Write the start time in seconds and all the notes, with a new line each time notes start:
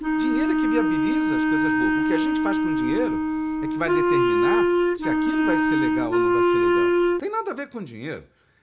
0.00 D#4
3.85 F4
4.98 D#4
6.09 F4